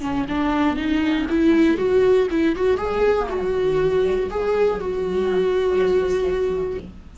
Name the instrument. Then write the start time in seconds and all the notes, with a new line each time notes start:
viola
0.00 C#4
0.28 D4
0.76 D#4
1.29 E4
1.77 F#4
2.30 E4
2.55 F#4
2.77 G#4
3.28 F#4
4.30 G#4
4.80 F#4